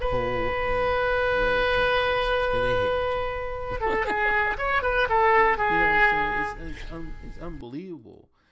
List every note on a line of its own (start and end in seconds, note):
0.00 3.80 B4
3.80 4.05 A4
4.06 4.56 G#4
4.57 4.82 C#5
4.82 5.08 B4
5.09 5.57 A4
5.57 6.59 G#4